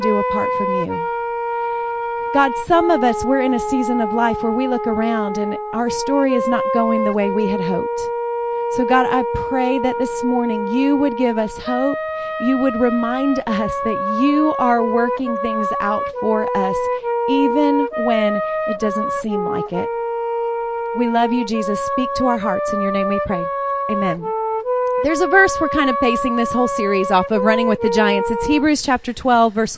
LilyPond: \new Staff \with { instrumentName = "saxophone" } { \time 4/4 \tempo 4 = 67 b'4 ais'2 gis'4~ | gis'2~ gis'8 ais'8 c''4 | ais'1~ | ais'4 dis''2 cis''4~ |
cis''8 b'8 cis''4 b'4 ais'4 | dis''4 cis''8 gis'8 ais'2 | cis''4 d''4 cis''4 a'8 b'8 | cis''2~ cis''8 b'8 ais'4 | }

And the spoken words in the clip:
do apart from you. God, some of us, we're in a season of life where we look around and our story is not going the way we had hoped. So, God, I pray that this morning you would give us hope. You would remind us that you are working things out for us, even when it doesn't seem like it. We love you, Jesus. Speak to our hearts. In your name we pray. Amen. There's a verse we're kind of basing this whole series off of running with the giants. It's Hebrews chapter 12 verse